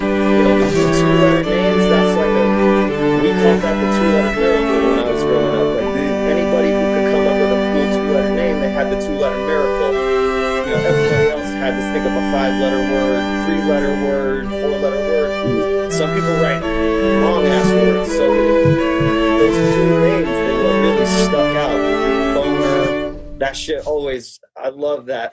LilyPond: <<
  \new Staff \with { instrumentName = "violin" } { \time 4/4 \tempo 4 = 83 b'4 cis''4 d''4 b'4 | a'4 e''2 d''4~ | d''1~ | d''4.~ d''16 e''4 fis''4 g''16~ |
g''1 | d''2 e''4 cis''4 | d''4 b'4 cis''4 b'4 | cis''4 d''4 e''4 d''4 | }
  \new Staff \with { instrumentName = "violin" } { \time 4/4 g'2 a'4. g'8 | a'4 b'4 a'8 g'8 fis'4 | g'1~ | g'8. b'4 c''2 b'16~ |
b'1~ | b'2. a'4~ | a'4 b'4. a'4 gis'8 | a'2 g'4 fis'4 | }
  \new Staff \with { instrumentName = "viola" } { \time 4/4 d'4 e'4 d'2~ | d'2 cis'4 a4 | b1~ | b8. g'2 a'4 d'16~ |
d'1 | g'2. e'4 | fis'4 e'2.~ | e'4 a8 d'4 cis'8 d'4 | }
  \new Staff \with { instrumentName = "cello" } { \time 4/4 g4 e4 fis4 g4 | d8 fis8 g4 a4 d4 | g1~ | g4.~ g16 c'4 a4 g16~ |
g1~ | g2 e4 a8 g8 | fis4 gis4 a4 e4 | a8 g8 fis8 d8 a4 d4 | }
>>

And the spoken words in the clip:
you know the, the two letter names. That's like a we called that the two letter miracle when I was growing up. Like the, anybody who could come up with a cool two letter name, they had the two letter miracle. You know, everybody else had to think of a five letter word, three letter word, four letter word. Some people write long ass words. So it, those cool names were what really stuck out. Boner, that shit always, I love that.